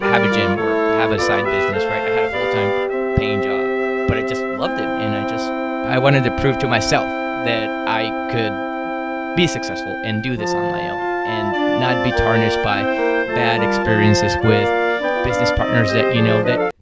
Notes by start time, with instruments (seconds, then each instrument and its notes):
0.00 bassoon G3, horn G4, clarinet A#4, trumpet D5
0.30 horn F4
0.55 bassoon A3, horn E4, clarinet A4, trumpet C#5
1.16 bassoon B3, horn F4, trumpet D5
1.43 horn G4, clarinet B4, trumpet E5
1.72 bassoon A3, horn A4, clarinet C5, trumpet F5
2.30 bassoon B3, horn G4, clarinet D5
2.89 bassoon C4, clarinet C5, trumpet E5
4.62 horn E4, trumpet G5
10.35 bassoon F3, horn F4, trumpet A5
10.97 bassoon F4
11.26 bassoon E4
11.51 bassoon D4, clarinet D5
11.82 bassoon C4
12.10 bassoon A#3, trumpet G5
12.67 bassoon C4, horn E4, clarinet C5
12.96 bassoon A#3
13.26 bassoon A3, horn F4, trumpet A5
13.55 bassoon G3, clarinet A#4
13.84 bassoon F3, clarinet C5
14.40 bassoon A#3, clarinet D5, trumpet F5
14.98 bassoon B3, horn D4, trumpet G5
15.15 horn F4
15.29 horn D4, trumpet F5
15.58 bassoon C4, horn D#4, trumpet D#5
15.87 horn G4, clarinet C5
16.14 bassoon F3, horn G#4, trumpet D5
16.43 horn D4, clarinet B4, trumpet D#5
16.56 clarinet A4, trumpet F5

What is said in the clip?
have a gym or have a side business, right? I had a full-time paying job, but I just loved it and I just I wanted to prove to myself that I could be successful and do this on my own and not be tarnished by bad experiences with business partners that you know that